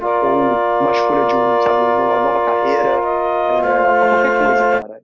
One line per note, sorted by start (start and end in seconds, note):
0.00 3.62 A#3
0.00 4.80 F4
0.00 3.62 A#4
0.00 3.02 D5
3.02 3.62 D#5
3.62 4.82 A3
3.62 4.82 C5
3.62 4.82 F5